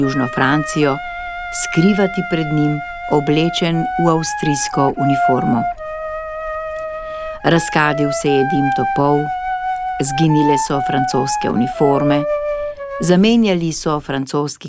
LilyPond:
\new Staff \with { instrumentName = "flute" } { \time 4/4 \tempo 4 = 146 dis''2 f''2~ | f''1~ | f''4 fis''4 gis''4. fis''8 | f''4 fis''8 f''8 dis''2~ |
dis''2 gis''4 e''4 | g''2 fis''2~ | fis''8 g''8 a''4 fis''4 gis''4 | fis''8 e''8 d''2 cis''4 | }